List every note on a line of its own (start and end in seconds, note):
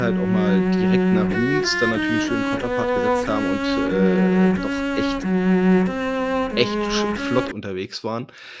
0.00 1.30 F#3
1.33 1.63 F#4
1.63 1.94 F4
1.94 2.27 D#4
2.27 2.60 C#4
2.60 3.25 B3
3.26 3.90 C#4
3.90 4.56 F#3
4.56 5.21 C#4
5.23 5.86 F#3
5.86 6.50 C4
6.50 7.16 G#3
7.17 7.49 C#4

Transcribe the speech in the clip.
halt auch mal direkt nach Runes dann natürlich einen schönen Konterpart gesetzt haben und äh, doch echt, echt flott unterwegs waren.